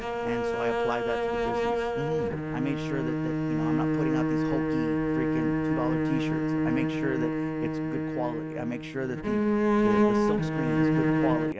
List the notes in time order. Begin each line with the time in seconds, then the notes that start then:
0.00 A#3
2.31 D#3
9.23 G#3
10.38 D#3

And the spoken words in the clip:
And so I applied that to the business. I made sure that that you know I'm not putting out these hokey freaking two dollar T-shirts. I make sure that it's good quality. I make sure that the the the silk screen is good quality.